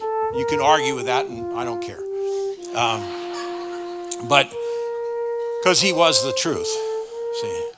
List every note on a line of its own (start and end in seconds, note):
0.00 0.32 A4
0.32 0.64 A#4
0.64 0.96 A4
0.97 1.28 G4
1.28 1.92 F4
1.95 2.57 G4
2.57 4.50 F4
4.50 5.79 A#4
5.79 6.43 C5
6.44 7.08 A4
7.08 7.72 A#4